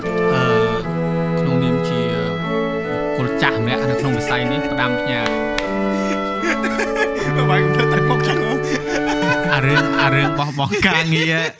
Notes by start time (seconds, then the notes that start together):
0.00 F3 A3 A4 D5
0.82 E3 B3 G#4 E5
2.42 A3 C#4 A4
2.82 B3 D4
3.19 C#4 E4
3.62 A3 C#4
4.00 D4 F#5
4.41 C#4
4.79 B3 B4
5.22 A3
5.61 G3 E5
6.39 A3 C#4
6.45 A4
6.82 D5
7.20 D3 F#4
8.82 D4 F#5
9.59 C#4 E4 E5